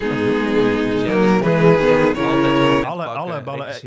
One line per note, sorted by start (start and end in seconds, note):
0.00 1.07 G#3
0.00 1.09 B3
0.00 1.44 D#4
0.00 1.06 G#4
1.07 1.43 F#3
1.07 1.42 A#3
1.07 1.42 A#4
1.42 1.78 E3
1.42 1.78 G#3
1.42 2.16 G#4
1.42 2.14 B4
1.78 2.14 D#3
1.78 2.16 B3
2.14 2.84 C#3
2.14 2.84 E4
2.14 2.84 A#4
2.14 2.84 C#5